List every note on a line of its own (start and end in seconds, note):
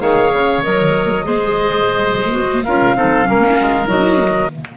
0.00 0.31 D#3
0.00 0.62 G#4
0.00 1.25 C#5
0.00 0.62 F5
0.32 0.63 C#3
0.62 1.25 F#3
0.62 1.24 A#4
0.62 2.63 D#5
1.24 2.64 G#3
1.24 2.30 G#4
1.24 2.65 C5
2.30 2.61 F#4
2.63 2.95 C#4
2.63 2.96 F4
2.63 2.95 A#4
2.63 3.87 F5
2.95 3.26 C4
2.95 3.22 D#4
2.95 3.28 A4
3.22 3.84 C#4
3.28 3.59 A#3
3.28 4.49 A#4
3.60 3.87 G#3
3.87 4.49 F#3
3.87 4.49 F#4
3.87 4.49 D#5